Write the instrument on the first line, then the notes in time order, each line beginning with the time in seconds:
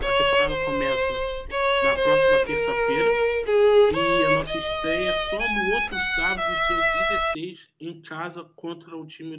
violin
0.01 C#5
0.48 C5
1.50 C#5
1.95 C5
2.46 A#4
3.46 G#4
3.93 C#5
4.46 D#5
5.39 G#5
5.91 F#5
6.37 E5